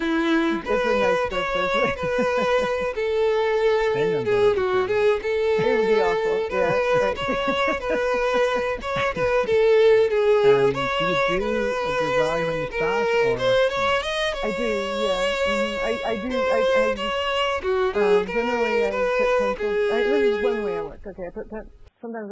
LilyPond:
\new Staff \with { instrumentName = "violin" } { \time 4/4 \tempo 4 = 92 e'4 b'4 cis''4 b'4~ | b'8 a'2 gis'8 fis'8 gis'8 | a'2 b'4 cis''4 | b'4. cis''8 b'8 a'4 gis'8~ |
gis'8 cis''4 b'2 ais'8~ | ais'8 c''8 cis''8 dis''8 cis''2~ | cis''4 c''4 cis''4 fis'8 gis'8 | ais'4 b'4 gis'2 | }